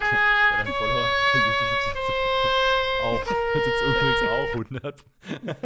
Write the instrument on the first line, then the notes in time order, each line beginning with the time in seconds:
oboe
0.00 G#4
0.65 C#5
1.94 C5
3.26 A#4